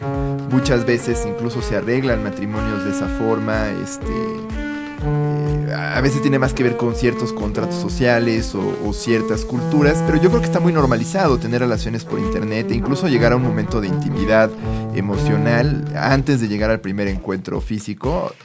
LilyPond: \new Staff \with { instrumentName = "double bass" } { \time 4/4 \tempo 4 = 119 cis4 cis'8 c'8 ais4 gis4 | c'4 cis'2. | a4 d'4 d2 | a4 ais4 a4 f4 |
c'4 gis4 a4 e4~ | e1 | a4 g8 fis8 d8 e8 fis8 d8 | a4 a,4 d2 | }